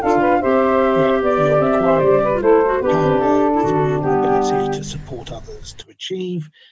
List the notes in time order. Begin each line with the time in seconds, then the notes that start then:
0.00 D4 F4 A4 F5
0.20 B4
0.40 C4 G4 C5 E5
1.22 B3 D5
1.59 C4 E5
1.83 C5
1.98 G3 D5
2.22 B4
2.33 F4
2.40 A3 E4 A4 C5
2.65 F#4
2.81 B3 D4 G4 B4
3.03 C4
3.20 D4 A4
3.53 E4
3.62 D3 F#4
4.00 G3 B3 G4